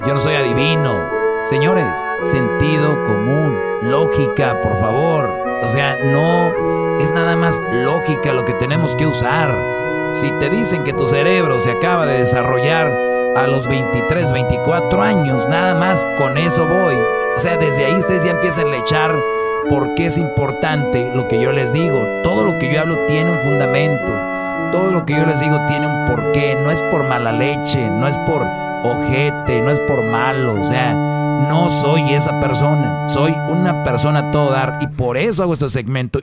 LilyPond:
<<
  \new Staff \with { instrumentName = "trumpet" } { \time 4/4 \tempo 4 = 55 cis''1~ | cis''4 dis''4 cis''2 | b'2 cis''4 dis''4~ | dis''8 e''8 fis''4. e''8 d''4 |
e''8 d''8 cis''4 fis''2 | e''2. fis''4 | e''4 fis''2 e''4 | fis''1 | }
  \new Staff \with { instrumentName = "horn" } { \time 4/4 gis'4 a'4 b'4 ais'8 b'8 | cis''4. b'4. ais'4 | fis'1~ | fis'8 ais'8 b'4 cis''4 b'4~ |
b'4 a'2 b'4~ | b'4 a'2.~ | a'1~ | a'1 | }
  \new Staff \with { instrumentName = "trombone" } { \time 4/4 e'4. fis'8 gis'2 | fis'4. gis'16 a'16 gis'4 fis'8 e'8 | dis'2 ais4 b4~ | b8 cis'8 dis'8 d'8 cis'4 fis'4 |
e'2 d'2~ | d'4 cis'8 b8 cis'4 d'4 | cis'4 d'2~ d'8 cis'8 | d'1 | }
  \new Staff \with { instrumentName = "tuba" } { \time 4/4 cis'8 b8 a4 f4 fis8 gis8 | ais4 b4 e4 fis4 | b,4 dis4 fis4 b4~ | b4 b,4 ais4 b8 a8 |
gis4 a4 d'8 cis'8 b8 a8 | g8 e8 a8 g8 fis8 e8 d4 | a4 d8 e8 fis8 d8 a4 | d1 | }
>>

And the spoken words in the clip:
yo no soy adivino. Señores, sentido común, lógica, por favor. O sea, no es nada más lógica lo que tenemos que usar. Si te dicen que tu cerebro se acaba de desarrollar a los 23, 24 años, nada más con eso voy. O sea, desde ahí ustedes ya empiezan a echar por qué es importante lo que yo les digo. Todo lo que yo hablo tiene un fundamento. Todo lo que yo les digo tiene un porqué. No es por mala leche, no es por ojete, no es por malo. O sea, no soy esa persona. Soy una persona a todo dar y por eso hago este segmento.